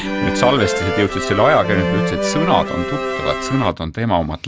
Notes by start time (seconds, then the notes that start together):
0.00 G3 D4 B4 G5
0.54 A3 A4 C5 F5
0.79 B3 D5
1.07 C4 G4 E5
1.33 C5
1.61 F3 A4 D5
2.13 G3 G4 B4
2.65 C4 C5 E5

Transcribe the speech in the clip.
kui need salvestised jõudsid selle ajakirjanikule, ütles, et sõnad on tuttavad, sõnad on tema omad,